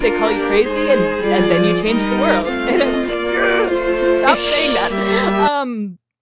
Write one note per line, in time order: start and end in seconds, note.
0.00 0.59 A#3
0.00 0.60 D4
0.00 0.30 F4
0.00 0.59 A#4
0.33 0.63 G4
0.59 1.18 G#3
0.59 1.21 D#4
0.59 1.85 G#4
0.59 1.23 C5
1.18 1.49 G3
1.18 1.84 F4
1.18 1.82 D5
1.51 1.81 F3
1.82 2.42 G3
1.82 2.45 D#4
1.82 2.44 A#4
1.82 2.43 D#5
2.42 3.03 A3
2.42 3.06 C4
2.42 4.89 F4
2.42 2.74 F5
2.76 3.06 D#5
3.07 3.68 A#3
3.07 3.69 A#3
3.07 3.68 D5
3.68 4.26 F3
3.68 4.28 A3
3.68 4.27 C5
4.26 5.48 A#3
4.26 4.89 A#3
4.26 4.89 D5
4.89 5.48 G3
4.89 5.48 G4
4.89 5.48 E5